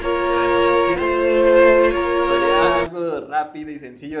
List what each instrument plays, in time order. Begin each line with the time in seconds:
0.00 cello A#3, viola F4, violin A#4 C#5
0.96 cello A3, violin C5
1.90 cello A#3, violin A#4 C#5